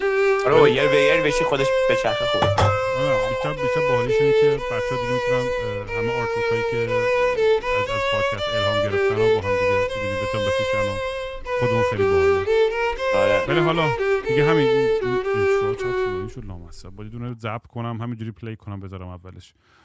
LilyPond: \new Staff \with { instrumentName = "violin" } { \time 4/4 \tempo 4 = 118 g'4 a'8 c''4 b'8 c''4 | d''4 c''2 b'4 | a'4 b'2~ b'8 ais'8~ | ais'4. b'4 a'8 b'8 cis''8~ |
cis''8 d''4 g'8 a'8 b'4 c''8~ | c''2~ c''8 b'4 g'8~ | g'8 a'8 ais'8 c''4 f'8 ais'8 g'8 | a'4. fis'8 g'4 fis'4 | }